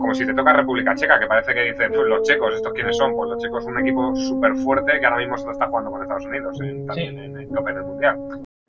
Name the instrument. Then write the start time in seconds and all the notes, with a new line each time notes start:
tuba
0.00 C4
0.93 C#4
1.87 A3
2.82 A#3
3.76 C4
4.71 C#4
6.56 C#3
7.49 C#4